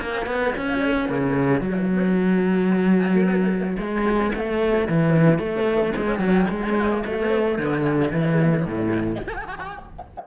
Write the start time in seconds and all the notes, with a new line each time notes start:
0.00 A#3
0.26 B3
0.56 C#4
1.09 C#3
1.60 F#3
3.78 G#3
4.34 A3
4.88 E3
5.39 A3
5.96 G#3
6.19 F#3
6.50 G#3
7.05 A3
7.57 D3
8.11 E3
8.65 A2